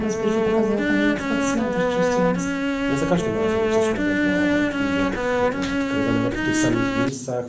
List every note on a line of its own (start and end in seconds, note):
0.00 0.78 A3
0.78 1.17 D4
1.19 1.58 C#4
1.58 2.35 B3
2.35 3.14 C#4
3.17 3.95 A3
3.96 4.72 D4
4.72 5.11 C#4
5.15 5.52 B3
5.52 6.31 C#4
6.34 6.73 D#4
6.73 7.09 C#4